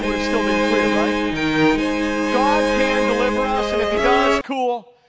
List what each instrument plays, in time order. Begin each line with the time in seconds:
0.00 cello G#3, viola D#4, violin C5 G#5
1.32 cello D#3, violin A#4 G5
1.74 cello G#3, violin C5 G#5
3.53 viola G#4, violin D#5
3.97 cello C#4, violin C#5 E5